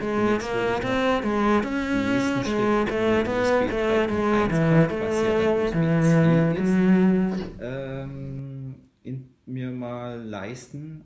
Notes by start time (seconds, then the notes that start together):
0.00 G#3
0.40 A#3
0.82 C4
1.22 G#3
1.63 C#4
2.45 G#3
2.89 A3
3.25 B3
3.71 A3
4.09 G#3
4.50 E3
4.89 A3
5.73 E3
6.56 F#3